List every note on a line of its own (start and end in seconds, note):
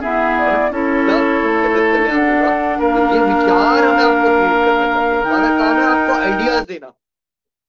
0.00 0.72 B3
0.00 0.70 E4
0.00 0.70 G#4
0.00 0.37 E5
0.37 0.72 D5
0.70 1.40 C#4
0.70 2.11 E4
0.70 2.78 A4
0.70 2.11 C#5
1.43 2.09 A3
2.09 2.79 D4
2.09 5.24 D4
2.09 2.81 F#5
2.78 5.23 A#3
2.78 6.62 A#4
2.78 5.23 F5
5.23 6.63 D#4
5.23 6.63 G5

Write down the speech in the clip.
है ना, तब जगत कल्याण होगा। तो ये विचार हमें आपको क्रिएट करना चाहते हैं। हमारा काम है आपको आइडियाज़ देना।